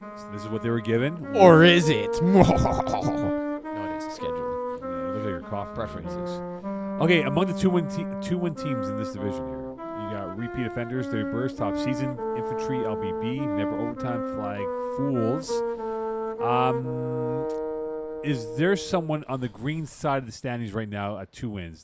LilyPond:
\new Staff \with { instrumentName = "bassoon" } { \time 4/4 \tempo 4 = 100 gis2 cis'4 ais4 | c'4 d'4 dis'4 b4 | c'4 gis4 f4 g4~ | g2~ g16 c'4 c8.~ |
c16 e'4 f'4 cis'4 d'8.~ | d'16 a2 d'4 c'8.~ | c'16 b4 c'8 ais8 a4 ais8. | dis1 | }